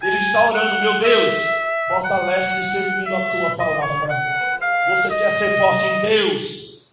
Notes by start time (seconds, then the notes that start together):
0.00 G#5
0.52 F#5
1.03 E5
2.03 F#5
3.05 E5
3.59 D#5
3.81 C#5
4.09 F#5
4.60 F5
5.09 D#5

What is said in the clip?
Ele está orando, meu Deus, fortalece-me segundo a tua palavra. Você quer ser forte em Deus?